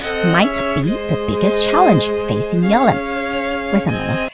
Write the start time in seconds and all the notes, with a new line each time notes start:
0.00 C4 A4 D#5 F#5
0.40 C#4 G#4 C#5 E5
0.84 G#3 C5 D#5
2.61 C#4 C#5 F5
3.87 C4 D#5 G#5